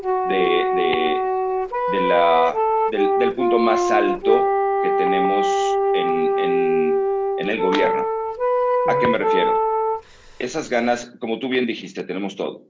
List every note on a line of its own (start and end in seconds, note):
0.00 1.67 F#4
1.70 2.51 B4
2.51 2.91 A4
2.91 3.32 G4
3.34 4.17 F4
4.20 7.53 G4
7.53 8.37 A4
8.37 9.18 B4
9.18 10.01 A4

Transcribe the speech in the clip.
de, de, la, del, punto más alto que tenemos en, en, en el gobierno. ¿A qué me refiero? Esas ganas, como tú bien dijiste, tenemos todo.